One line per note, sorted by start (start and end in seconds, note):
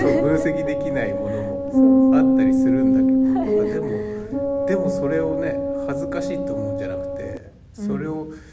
0.00 1.72 C#4
1.72 3.44 C4
3.44 4.31 G#3
4.31 7.36 C#4